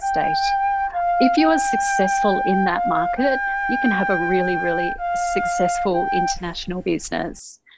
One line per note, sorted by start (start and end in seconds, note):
0.00 0.91 G5
0.92 1.36 F5
1.36 2.71 G5
2.71 3.16 F5
3.16 4.97 G5
4.97 5.88 F5
5.92 6.38 G5